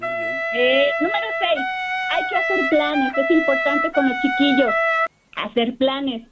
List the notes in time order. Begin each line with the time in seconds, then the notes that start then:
0.01 E5
1.55 F#5
2.33 E5
2.71 F#5
2.92 G5
3.13 E5
3.93 F#5
4.68 E5